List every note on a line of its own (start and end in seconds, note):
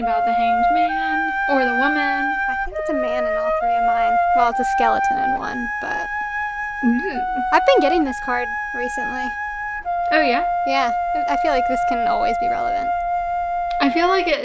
0.00 0.88 F5
0.88 2.67 G5
2.71 3.60 D#5
3.60 4.49 F5
4.50 5.39 G5
5.39 7.13 G#5
7.13 8.02 F#5
8.04 9.83 G#5
9.84 14.32 F5